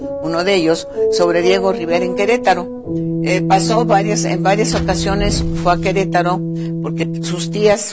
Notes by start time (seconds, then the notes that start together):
0.00 C#4
0.94 A3
1.40 A#3
1.88 B3
2.85 E3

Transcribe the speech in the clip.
uno de ellos sobre Diego Rivera en Querétaro. Eh, pasó varias, en varias ocasiones, fue a Querétaro, porque sus tías,